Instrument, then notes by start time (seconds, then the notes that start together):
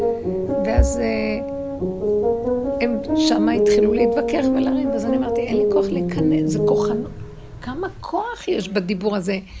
tuba
0.00 A#3
0.24 F#3
0.47 C#4
1.80 F#3
2.00 G#3
2.22 A#3
2.44 B3
2.63 C#4
3.08 D#4
3.54 G#3
3.97 A#3
4.40 C4
4.83 C#4
5.06 C4
5.25 A#3
5.51 G#3
5.69 G3
5.90 F3
6.15 D#3
6.56 G#3